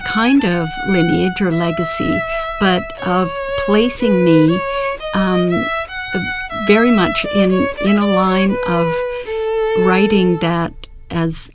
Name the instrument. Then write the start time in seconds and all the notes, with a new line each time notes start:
violin
0.00 F#5
0.23 G#5
0.38 A5
0.50 F#5
1.50 E5
2.97 C#5
3.99 B4
4.47 C#5
4.99 D#5
5.50 E5
5.88 F#5
6.49 E5
7.24 D5
7.49 C#5
7.77 D5
7.86 E5
8.00 D5
8.27 C#5
8.48 B4
9.25 A4